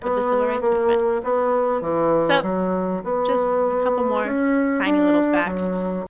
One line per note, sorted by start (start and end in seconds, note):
0.02 0.61 B3
0.61 1.21 A#3
1.23 1.81 B3
1.81 2.42 E3
2.42 3.03 F#3
3.03 4.24 B3
4.24 4.84 C#4
4.84 5.44 D4
5.45 6.06 F#3